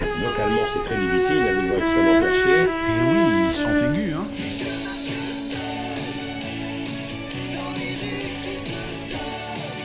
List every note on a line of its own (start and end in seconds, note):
0.02 0.88 G#4
0.88 1.77 F#4
1.79 2.21 E4
2.21 2.65 F#4
2.65 3.54 E4
3.55 3.99 D4
3.99 9.32 C#4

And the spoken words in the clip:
Vocalement, c'est très difficile. Il avait une voix extrêmement perchée. Et oui, il chante aigu, hein. Et.